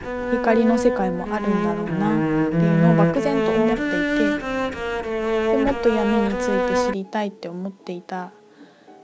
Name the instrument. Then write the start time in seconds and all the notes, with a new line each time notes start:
cello
0.04 B3
1.24 G#3
1.89 D#3
2.51 E3
3.15 A3
3.77 D4
4.40 C4
4.73 A#3
5.04 A3
5.70 A#3
6.30 B3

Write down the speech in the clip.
光の世界もあるんだろうなっていうのを漠然と思っていてでもっと闇について知りたいって思っていた